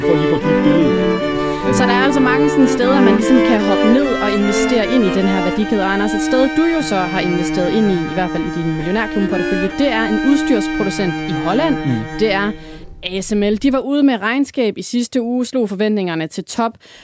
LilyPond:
<<
  \new Staff \with { instrumentName = "violin" } { \time 4/4 \tempo 4 = 150 a'4 b'8 c''8 d''2 | b'4 a'2 g'4 | c''4 d''4 e''4 f''4 | d''8 dis''8 f''4 g''2~ |
g''1~ | g''2.~ g''16 gis''8.~ | gis''16 g''2.~ g''8.~ | g''1 | }
  \new Staff \with { instrumentName = "violin" } { \time 4/4 fis'4 d'4. e'8 fis'4 | g'2 fis'4 d'4 | a'4 g'2 a'4 | f'4 ais'2.~ |
ais'1~ | ais'1~ | ais'1~ | ais'1 | }
  \new Staff \with { instrumentName = "viola" } { \time 4/4 d'4 b4 a4 d'4~ | d'2~ d'8 c'8 b4 | e'4 d'4 c'2 | ais8 c'8 d'4 dis'2~ |
dis'1~ | dis'2. f'4 | dis'1~ | dis'1 | }
  \new Staff \with { instrumentName = "cello" } { \time 4/4 d4 g4 fis4 d4 | g4 d2 g4 | a4 b4 c'4 a4 | ais2 dis'2~ |
dis'4 dis2.~ | dis2 dis'4~ dis'16 d'8.~ | d'16 dis'2~ dis'8. dis4~ | dis1 | }
>>